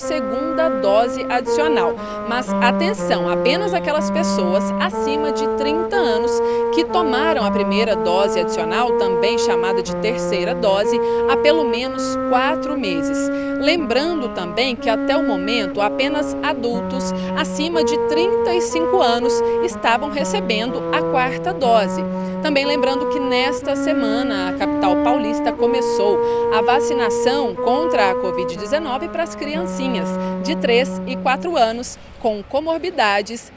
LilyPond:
\new Staff \with { instrumentName = "bassoon" } { \time 4/4 \tempo 4 = 61 c'4. ais8 gis8 g8 f4 | g4 a4 ais4 a8 g8 | a4 ais4 f4 ais4 | c'4 cis'4 gis4 cis'4 |
cis4 fis4 ais4 b8 ais8 | gis8 fis8 e4 fis4 b4 | cis'4 d'4 ais2 | b4 gis4 fis2 | }